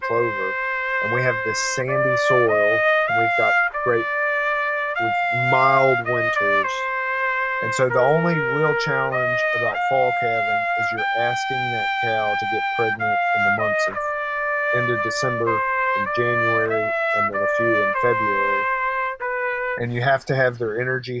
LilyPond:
\new Staff \with { instrumentName = "trumpet" } { \time 4/4 \tempo 4 = 97 c''2. d''4 | dis''4 f''4 d''2 | f''4.~ f''16 dis''8 d''8 c''4~ c''16~ | c''8. ais'2 dis''4 f''16~ |
f''4.~ f''16 g''2~ g''16~ | g''4 f''4 dis''8 d''4.~ | d''4 c''4 d''4 e''4 | d''4 c''2 b'4 | }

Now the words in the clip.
clover. and we have this sandy soil, and we've got great, with mild winters. And so the only real challenge about fall calving is you're asking that cow to get pregnant in the months of end of December and January, and then a few in February. And you have to have their energy